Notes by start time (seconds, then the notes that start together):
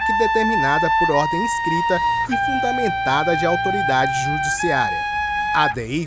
0.00 A5
1.11 A#5
2.30 G5
4.57 G#5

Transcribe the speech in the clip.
que determinada por ordem escrita e fundamentada de autoridade judiciária. A DI